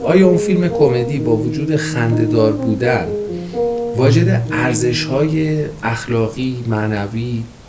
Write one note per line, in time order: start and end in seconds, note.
0.00 0.18 A#3
0.18 0.66 G#3
0.70 1.16 A#3
1.16 2.10 D#3
2.10 2.34 D#4
2.34 2.57 D4
2.57 2.80 C4
2.83 3.04 A#3
3.04 3.27 G#3
3.27 3.51 F3
3.53 3.99 A#3
3.99 4.45 A#2
4.45 5.39 D#3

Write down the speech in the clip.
آیا اون فیلم کمدی با وجود خندهدار بودن واجد ارزش های اخلاقی، معنوی،